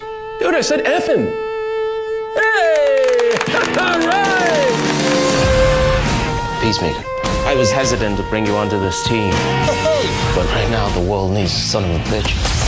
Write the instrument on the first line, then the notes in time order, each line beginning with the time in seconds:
violin
0.00 A4
4.01 A#4
5.01 C5
6.01 A#4
7.02 C5
7.98 A#4